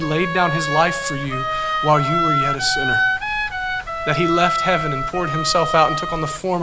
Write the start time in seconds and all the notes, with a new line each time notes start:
0.00 C#5
1.29 D#5
1.93 E5
2.57 F#5
3.20 G#5
3.50 F#5
3.86 E5
5.12 D#5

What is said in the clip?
laid down His life for you while you were yet a sinner? That he left heaven and poured himself out and took on the form